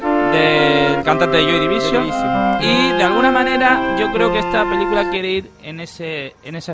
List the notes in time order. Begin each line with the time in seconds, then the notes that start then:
0.00 D4 F4 A4 F5
0.50 C#4 A#4
1.03 C4 G4 C5 E5
2.04 G#3 F5
2.10 C4
2.32 G3
2.59 F3 F4 G#5
3.10 C4 G5
3.60 C3 E4
4.13 F3 F4 A5
4.64 F4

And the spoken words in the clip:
del cantante de Joy Division. Joy Division. Y de alguna manera yo creo que esta película quiere ir en, ese, en esa